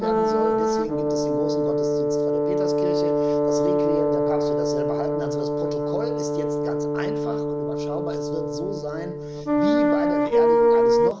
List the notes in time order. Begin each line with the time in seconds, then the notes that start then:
0.00 A3
0.87 D3
9.44 D4
10.30 A#3